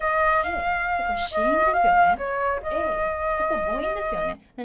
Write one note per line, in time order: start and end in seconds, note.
0.00 0.43 D#5
0.43 1.30 F5
1.31 1.73 D#5
1.73 2.16 F5
2.17 2.61 C#5
2.62 4.35 D#5